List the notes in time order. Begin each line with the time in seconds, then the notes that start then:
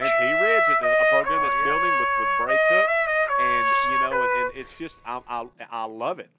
0.00 E5
0.81 D#5
1.24 C#5
2.47 D#5
2.87 E5
3.07 D#5
3.28 C#5
4.11 B4